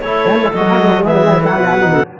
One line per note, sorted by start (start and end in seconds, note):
0.00 0.51 A3
0.00 0.55 E4
0.00 1.04 A4
0.00 0.51 C#5
0.53 1.03 F#3
0.53 1.05 F#4
0.53 1.04 D#5
1.03 1.54 E3
1.03 1.27 B3
1.03 1.41 G#4
1.03 1.43 E5
1.27 1.77 E4
1.41 1.54 A4
1.41 2.04 F#5
1.54 2.04 B2
1.54 1.92 B4
1.81 2.04 D#4
1.92 2.04 A4